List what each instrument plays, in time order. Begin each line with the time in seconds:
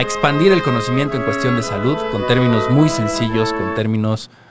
0.00 bassoon G#3, clarinet G#4, oboe C5, flute D#5
1.06 bassoon C#4, oboe C#5, flute E5
1.61 bassoon G#3, oboe B4
1.91 bassoon A3
2.15 bassoon B3, clarinet F#4, flute D#5
2.47 bassoon A3
2.72 bassoon G#3, clarinet E4, flute E5
3.00 bassoon E3
3.12 bassoon G#3
3.27 bassoon A3, oboe A4, flute C#5